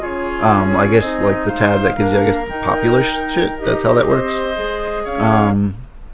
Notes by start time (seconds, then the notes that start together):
0.00 C#3 F4 G#4 C#5
0.49 C#4
0.99 C4 D#4 D#5
1.47 G#3 C5 F5
1.95 A#3 D4 A#4
2.48 D#3 D#4 G5
3.58 D#4 G4 D#5
4.08 C4 C5
4.55 G#3 G#4
5.03 C#4 C#5 F5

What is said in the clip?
Um, I guess like the tab that gives you, I guess, the popular shit. That's how that works. Um,